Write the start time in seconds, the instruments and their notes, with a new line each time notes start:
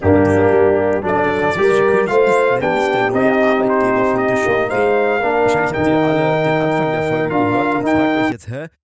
0.01 tuba G2, trombone A#3, horn D4, trumpet G4
0.51 tuba G3
1.02 tuba F#3, trombone D4, horn A4, trumpet D5
1.57 tuba G3, trombone G4, horn A#4
2.06 tuba A3, trombone F4, horn C5, trumpet F5
2.59 tuba B3, trombone D4, horn G4, trumpet G5
3.12 tuba C4, trombone D#4, trumpet D#5
3.68 trumpet C5
4.17 trumpet D#5
4.45 tuba A#3
4.69 tuba G#3, horn C5, trumpet F5
5.19 tuba A#3, trombone D4, horn A#4
5.73 tuba D#3, trombone D#4, trumpet G5
7.29 tuba D4, trombone F4, trumpet F5
7.82 trombone D#4, tuba D#4, trumpet G5